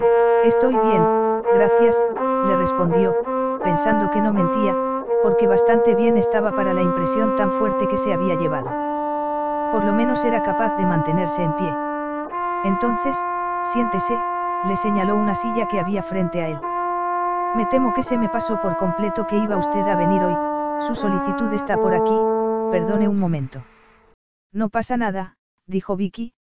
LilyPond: \new Staff \with { instrumentName = "trombone" } { \time 4/4 \tempo 4 = 83 ais4 a4 ais4 c'4 | ais8 c'8 d'4 c'4 ais4~ | ais4 c'2. | d'1~ |
d'4 f'2.~ | f'2 e'4 f'4~ | f'4 e'2 d'4~ | d'4 cis'4 a2 | }